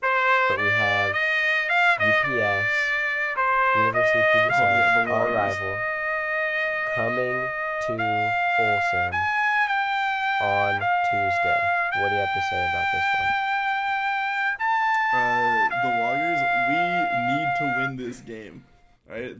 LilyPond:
\new Staff \with { instrumentName = "trumpet" } { \time 4/4 \tempo 4 = 107 c''4 d''4 dis''4 f''8 dis''8 | d''2 c''4 dis''4 | f''4 dis''2.~ | dis''2~ dis''16 f''4.~ f''16~ |
f''16 gis''4 g''2 f''8.~ | f''4~ f''16 g''2~ g''8.~ | g''2 a''2 | f''1 | }